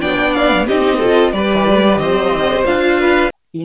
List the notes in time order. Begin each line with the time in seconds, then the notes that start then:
0.00 B3 D4 D5 G5
0.33 F5
0.66 C4 D#4 G4 D#5
0.98 F4 A4
1.32 G3 G4 B4 D5
1.98 C4 C5 D#5
2.64 D4 F4 F5
3.00 B4